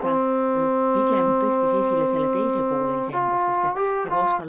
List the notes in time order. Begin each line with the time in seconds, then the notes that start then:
0.00 C4
3.12 F4
3.75 G4
4.09 F4